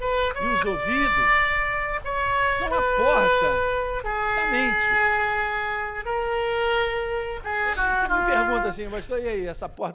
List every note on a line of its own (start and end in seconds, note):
0.00 0.34 B4
0.34 0.65 C#5
0.65 2.00 D5
2.04 2.71 C#5
2.71 4.04 B4
4.04 6.05 G#4
6.05 7.39 A#4
7.43 7.76 G#4
7.76 8.08 F#4
8.08 8.75 F4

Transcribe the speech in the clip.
e os ouvidos são a porta da mente. Aí você me pergunta assim, pastor, e aí, essa porta